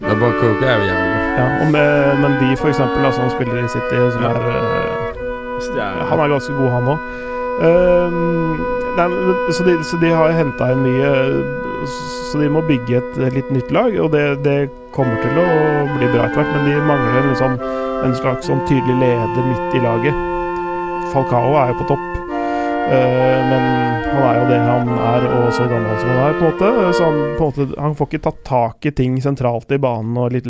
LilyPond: <<
  \new Staff \with { instrumentName = "flute" } { \time 4/4 \tempo 4 = 70 d''4 e''8 fis''8 g''4 fis''4 | dis''4 e''4 dis''2~ | dis''1~ | dis''1~ |
dis''4. e''8 fis''8 g''4.~ | g''8 e''4 a''2~ a''8~ | a''2 f''4 g''4 | f''4 dis''2 d''4 | }
  \new Staff \with { instrumentName = "oboe" } { \time 4/4 a'2 b'4 cis''4 | b'4 cis''4 b'2~ | b'1~ | b'1~ |
b'4. a'4 b'8 c''8 d''8~ | d''8 c''2.~ c''8~ | c''2 ais'2~ | ais'4 c''8 ais'8 a'4 ais'4 | }
  \new Staff \with { instrumentName = "clarinet" } { \time 4/4 fis'4 e'4 d'4 cis'4 | fis'1~ | fis'1~ | fis'1~ |
fis'4. e'4 d'4.~ | d'8 g'4 f'2~ f'8~ | f'2. dis'4~ | dis'8 d'8 c'4 f'2 | }
  \new Staff \with { instrumentName = "bassoon" } { \time 4/4 d'4 cis'4 b4 ais4 | b4 ais4 b2~ | b1~ | b1~ |
b4. c'4 b8 a8 b8~ | b8 c'4 f2~ f8~ | f2 d'4 dis'4 | d'4 a4 f4 ais4 | }
>>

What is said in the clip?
Ja, Bakayoko er jo jævlig bra. Ja, med, men de, for eksempel, da, som spiller i City, som Ja. er Stjerne. Han er ganske god, han òg. nei, men, så, de, så de har henta inn mye, eh, så de må bygge et eh, litt nytt lag. Og det, det kommer til å bli bra etter hvert, men de mangler en, sånn, en slags sånn tydelig leder midt i laget. Falcao er jo på topp, eh, men han er jo det han er, og så gammel som han er, på en måte. Så han, måte, han får ikke tatt tak i ting sentralt i banen og litt